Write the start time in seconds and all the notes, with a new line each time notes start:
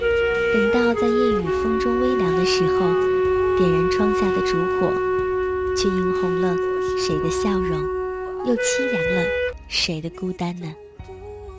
0.00 A#4
0.93 G#4
1.43 F#4
8.56 B4